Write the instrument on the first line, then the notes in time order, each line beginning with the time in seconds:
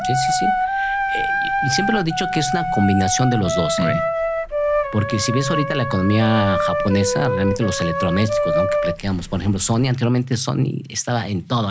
flute
0.00 F#5
0.66 G5
2.08 F#5
3.41 E5
4.50 D5
4.83 C#5
6.19 D5
6.89 B4
7.59 C#5
8.28 D5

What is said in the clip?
Sí, sí, sí. Eh, y siempre lo he dicho que es una combinación de los dos. ¿eh? Porque si ves ahorita la economía japonesa, realmente los electrodomésticos, ¿no? Que platicamos. Por ejemplo, Sony, anteriormente Sony estaba en todo.